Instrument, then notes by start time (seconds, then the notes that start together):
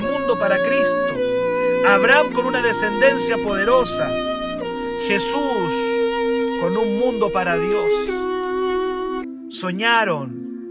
violin
0.00 C#5
1.15 B4
2.31 A#4
3.48 D#5
4.60 A#4
7.50 G#4
8.08 F#4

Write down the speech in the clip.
mundo para Cristo, Abraham con una descendencia poderosa, Jesús con un mundo para Dios. Soñaron,